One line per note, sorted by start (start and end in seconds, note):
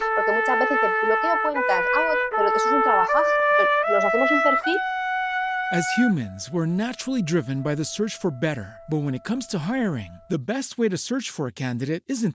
0.00 1.54 A4
1.54 2.31 B4
2.32 3.08 A4
3.08 3.83 D5
3.83 4.60 E5
4.63 6.14 F#5
6.14 10.37 E5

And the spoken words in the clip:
Porque muchas veces dicen, bloqueo cuentas, hago, pero eso es un trabajazo. Entonces, nos hacemos un perfil As humans, we're naturally driven by the search for better. But when it comes to hiring, the best way to search for a candidate isn't